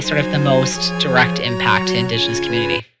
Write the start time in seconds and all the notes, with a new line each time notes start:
0.00 F#3 D#4 C5 G#5
0.73 F3 G#4 C#5
1.43 F#3 F#4 A#5
2.11 C#3 F4 G#5
2.48 B4